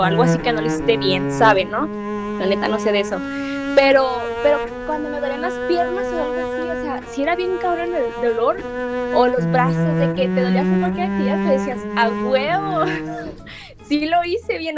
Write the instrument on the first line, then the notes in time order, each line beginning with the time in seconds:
cello
0.00 E3
0.41 D#3
0.80 C#3
1.58 G#3
3.12 C#4
3.91 A#3
4.68 B3
7.02 A#3
8.61 B3
9.37 E3
10.15 F#3
10.93 G3
11.72 G#3
12.47 D#3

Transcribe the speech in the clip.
o algo así que no lo hiciste bien, ¿sabe, no? La neta no sé de eso. Pero, pero cuando me dolían las piernas o algo así, o sea, si era bien cabrón el dolor o los brazos, de que te dolía hacer cualquier actividad, pues decías, a huevo, sí lo hice bien.